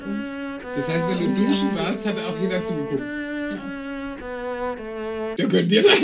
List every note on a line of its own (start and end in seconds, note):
0.00 0.60 C#4
0.62 1.17 B3
1.17 1.77 G3
1.80 2.98 A3
2.98 3.57 D4
3.57 4.17 C#4
4.20 4.77 B3
4.77 5.36 A3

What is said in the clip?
Und Das heißt, wenn du duschen absurd. warst, hat auch jeder zugeguckt. ja. Der könnt ihr dann.